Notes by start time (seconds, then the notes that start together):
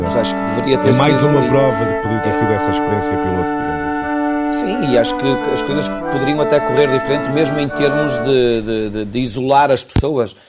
0.00 G3 C#4 A4 E5
0.69 F#3 D4 D5
1.32 A3 E5
1.66 C#4
2.02 D3 D4 F#5
4.00 D4
4.69 C#4
5.01 B3 B4
5.39 A3
5.67 G3 E5
5.97 E3 F#5
6.05 G4
6.20 G5
6.34 A3 A4 E5
7.00 A2 C#4
7.33 G4
7.66 D3 A3 F#4 D5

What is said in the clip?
Exato. Acho que deveria ter sido. É mais sido... uma prova de que poderia ter é... sido essa experiência piloto, digamos assim. Sim, e acho que as coisas poderiam até correr diferente, mesmo em termos de, de, de, isolar as pessoas.